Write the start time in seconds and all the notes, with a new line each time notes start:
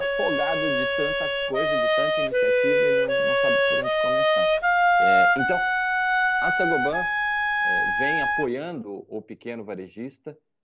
0.00 C#5
1.53 D#5
2.31 B4
3.08 C#5
3.82 D#5
4.62 F5
5.37 F#5
6.91 G#5